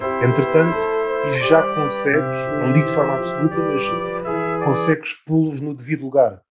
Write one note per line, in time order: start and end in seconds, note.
0.00 0.34 C4
0.00 1.39 E4
0.00 0.70 G4
0.00 1.39 C5
0.34 0.70 B3
0.70 1.41 A3
0.70 1.05 A4
1.06 1.76 C5
1.39 2.11 G3
1.39 4.23 G4
1.39 2.10 D5
1.76 2.11 B4
2.11 2.46 C3
2.11 3.52 C5
2.11 3.50 E5
2.48 2.82 D3
2.82 3.17 E3
3.18 3.51 F3
3.50 3.86 G3
3.50 4.93 B4
3.50 4.20 D5
3.91 4.26 F3
4.24 4.93 E3
4.24 4.93 G#4
4.24 4.59 E5
4.60 4.93 D5